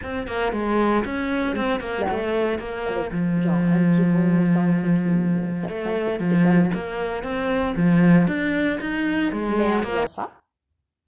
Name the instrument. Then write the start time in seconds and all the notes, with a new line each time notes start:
cello
0.02 C4
0.27 A#3
0.52 G#3
1.05 C#4
1.55 C4
1.79 A#3
2.10 A3
2.59 A#3
3.11 F3
5.68 A3
6.19 F3
6.74 A#3
7.23 C4
7.76 F3
8.27 D4
8.80 D#4
9.32 G#3
9.83 A#3